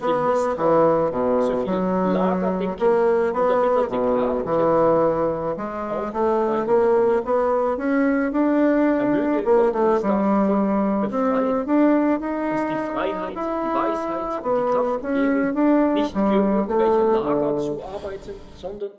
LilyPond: \new Staff \with { instrumentName = "bassoon" } { \time 4/4 \tempo 4 = 108 b4 e4 b,4 fis4~ | fis4 ais4 b4 b,4 | e2 gis4 a4 | ais4 b4 cis'4 d'4~ |
d'4 ais8 a8 g2 | c'4 d'4 dis'2 | e'2 b4 cis'4 | d'4 g4 a4 d4 | }